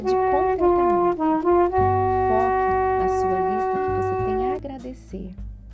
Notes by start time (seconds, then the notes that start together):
0.00 F#4
0.56 F4
1.15 D#4
1.42 F4
1.69 F#4